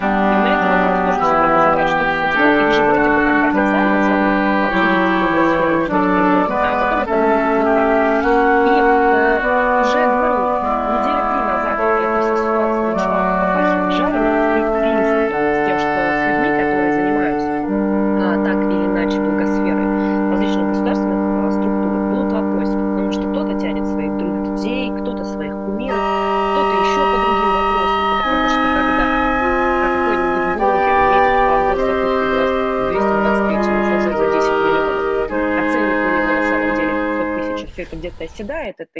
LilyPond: <<
  \new Staff \with { instrumentName = "flute" } { \time 4/4 \tempo 4 = 51 g'2 a'4 b'4 | cis''4 d''4 e''4 fis''4 | d''2 cis''4 d''4 | e''4 fis''2 g''4~ |
g''1~ | g''2 ais''2 | gis''2 g''4 dis''4~ | dis''2 c''2 | }
  \new Staff \with { instrumentName = "oboe" } { \time 4/4 d'4 e'8 g'4 fis'8 g'4~ | g'4 a'8 b'8 a'8 g'8 fis'4~ | fis'4 e'2 fis'4 | g'8 a'2~ a'8 ais'4~ |
ais'1~ | ais'2 dis''2~ | dis''2 d''4 c''4 | ais'8 gis'8 ais'4 gis'2 | }
  \new Staff \with { instrumentName = "clarinet" } { \time 4/4 b2 d'2 | e'4 d'8 b8 cis'2 | b2 a4. d'8~ | d'8 cis'8 d'2.~ |
d'1~ | d'2 g'2 | dis'4 f'4 g'2~ | g'8 f'8 g'4 dis'2 | }
  \new Staff \with { instrumentName = "bassoon" } { \time 4/4 g8 fis8 e4 d4 g4 | fis8 e8 fis8 gis8 a4 ais4 | b4 gis4 a4 fis4 | a4 d2 g4~ |
g1~ | g1 | c'2 b4 c'4 | g4 dis4 gis2 | }
>>